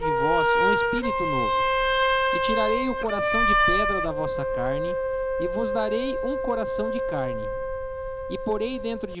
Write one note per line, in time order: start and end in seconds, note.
0.00 1.02 A#4
1.02 3.05 C5
3.08 4.07 D5
4.07 9.15 C5